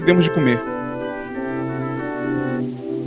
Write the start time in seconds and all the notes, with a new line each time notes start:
0.00 A3 G4 A4 C5
0.34 F#4
0.49 E4
0.64 B3 D4 B4
1.00 G4
1.32 C4 E4 A4
1.67 F#4
1.80 E4
1.98 D4 F#4
2.29 C4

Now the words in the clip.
demos de comer.